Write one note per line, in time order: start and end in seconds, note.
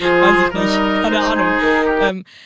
0.00 0.52 F3
0.00 0.52 F4
0.00 0.50 G#4
0.00 0.53 C5
0.50 1.05 G3
0.50 2.09 D#4
0.50 1.30 A#4
0.50 1.07 D#5
1.06 1.59 G#3
1.06 1.60 C5
1.34 1.85 G#4
1.60 2.09 D#3
1.60 2.09 A#4
1.85 2.09 G4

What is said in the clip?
weiß ich nicht, keine Ahnung. Ähm,